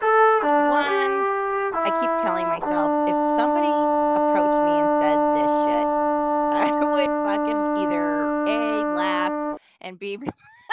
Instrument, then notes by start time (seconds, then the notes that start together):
trombone
0.01 A4
0.42 D4
0.86 G4
1.73 E4
2.64 D4